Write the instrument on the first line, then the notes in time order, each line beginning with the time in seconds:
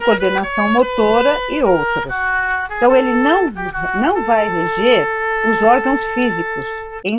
oboe
0.00 A#4
0.19 B4
0.43 C#5
0.81 B4
1.65 A#4
2.09 F#4
2.69 G#4
2.88 A4
3.55 G4
3.72 F#4
4.14 A4